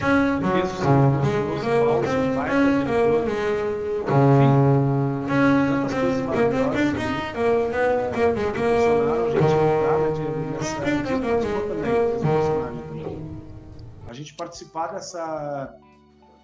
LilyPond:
\new Staff \with { instrumentName = "double bass" } { \time 4/4 \tempo 4 = 147 cis'4 fis4 cis4 gis4 | ais4 c'4 cis'4 ais4 | gis2 cis2~ | cis4 cis'4. c'4 ais8 |
c'8 d'8 dis'4 ais4 b4 | ais8 gis8 ais2 dis4~ | dis2 dis'8 d'8 c'8 ais8 | gis4 ais4 dis2 | }